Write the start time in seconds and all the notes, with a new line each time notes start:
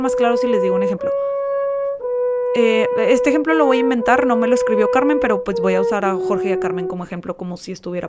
0.00 B4
0.98 C#5
2.00 B4
3.47 A#4
3.98 B4
5.50 A#4
6.00 F#4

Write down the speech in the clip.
más claro si les digo un ejemplo. Eh, este ejemplo lo voy a inventar, no me lo escribió Carmen, pero pues voy a usar a Jorge y a Carmen como ejemplo, como si estuviera